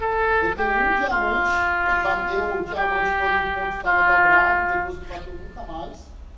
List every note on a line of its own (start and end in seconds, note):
0.00 0.55 A4
0.57 1.10 G4
1.10 2.75 F4
2.76 3.84 G4
3.84 4.94 F4